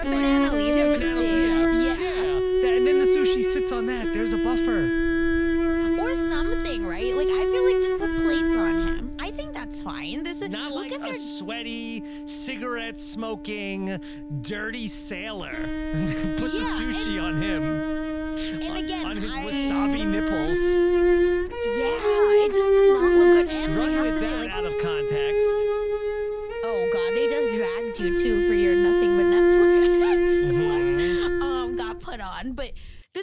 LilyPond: \new Staff \with { instrumentName = "viola" } { \time 4/4 \tempo 4 = 60 cis'8 d'8 e'4 fis'2 | e'2. fis'4 | e'4 d'2.~ | d'2.~ d'8 dis'8~ |
dis'2.~ dis'8 cis'8 | dis'8 f'4 ais'8 gis'8 g'8 f'8 dis'8~ | dis'8 gis'2 ais'4. | f'1 | }